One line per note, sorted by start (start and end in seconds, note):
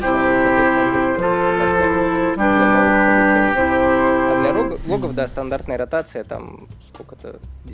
0.00 1.16 C3
0.00 1.18 E4
0.00 1.18 G4
0.00 2.37 C5
1.16 2.34 F3
1.16 1.77 F4
1.16 2.37 A4
1.78 2.37 E4
2.35 3.52 G3
2.35 3.55 D4
2.35 4.73 G4
2.35 3.54 B4
3.53 4.71 C3
3.53 4.73 E4
3.53 4.72 C5